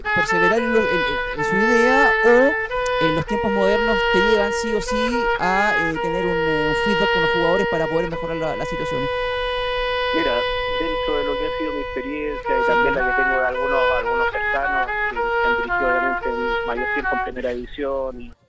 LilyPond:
\new Staff \with { instrumentName = "oboe" } { \time 4/4 \tempo 4 = 111 gis'8 a'8 b'4. a'4.~ | a'4 b'4 ais'2~ | ais'4 b'8 ais'8 gis'4 ais'4~ | ais'2. b'4~ |
b'1~ | b'2. ais'4 | fis'4 b'4 ais'8 gis'8 fis'8 gis'8 | ais'4 f'4 ais'4 gis'8 fis'8 | }